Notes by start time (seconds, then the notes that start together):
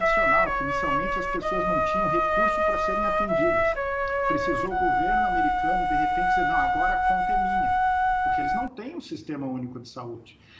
0.00 E5
0.46 C#5
1.41 D#5
3.27 E5
3.75 C#5
4.69 F#5